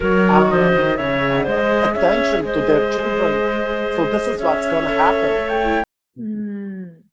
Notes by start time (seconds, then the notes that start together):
0.00 F#3 F#4 A#4 C#5
0.49 F3 C5 D#5
0.75 D#3
0.96 C#3 G#4 C#5 E5
1.44 G#3 C5 D#5
1.93 C#4 C#5 E5
2.43 G#3 C5 D#5
4.38 C#4 C#5 E5
4.87 A4
5.36 A3
5.48 G5
5.64 E4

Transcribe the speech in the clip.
um, uh, attention to their children so this is what's going to happen mm,